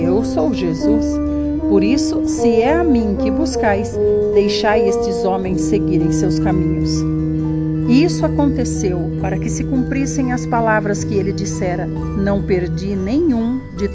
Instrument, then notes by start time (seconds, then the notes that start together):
tuba
0.00 C4
0.80 D4
1.58 D#4
2.37 A#3
3.16 C4
3.52 A#3
3.92 G#3
4.69 A#3
5.48 D#3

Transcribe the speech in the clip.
eu sou Jesus. Por isso, se é a mim que buscais, deixai estes homens seguirem seus caminhos. Isso aconteceu para que se cumprissem as palavras que ele dissera: Não perdi nenhum de